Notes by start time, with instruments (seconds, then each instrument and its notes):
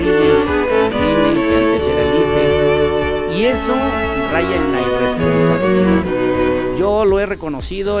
0.00 viola D4, cello D4, violin F#4 A4
0.26 cello C#4
0.46 cello B3, violin G#4 B4
0.68 cello A3, viola C#4, violin A4
0.90 cello G#3, viola B3, violin B4 D5
1.13 viola E4
1.33 cello A3, violin A4 C#5
1.78 cello D3, viola F#4, violin D5
3.40 cello A3, viola C#4, violin E5
4.31 cello A#3, violin F#4
4.73 cello B3, viola B3, violin D#5
5.16 cello E3, violin G#4 C#5
5.59 cello F#3, viola A#3, violin F#4
5.85 violin E4
6.03 cello B2, viola F#3, violin D#4 B4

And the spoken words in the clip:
INE, del INE, que antes era el IFE, y eso raya en la irresponsabilidad. Yo lo he reconocido